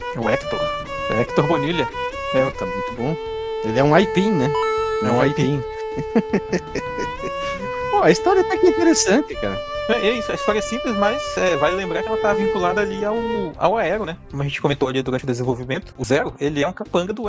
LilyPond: \new Staff \with { instrumentName = "violin" } { \time 4/4 \tempo 4 = 142 b'8 cis''8 d''4 cis''4 b'4 | ais'8 b'8 cis''4 b'4 a'4~ | a'1~ | a'1 |
b'4 cis''4 b'4 a'4~ | a'2 d''2~ | d''8 cis''8 d''2 cis''4 | a'2. ais'4 | }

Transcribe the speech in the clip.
o Hector. Hector Bonilha. É, Tá muito bom. Ele é um aipim, né? É um aipim. Pô, a história tá que interessante, cara. É, é isso, a história é simples, mas é, vale lembrar que ela tá vinculada ali ao, ao Aero, né? Como a gente comentou ali durante o desenvolvimento, o Zero, ele é um capanga do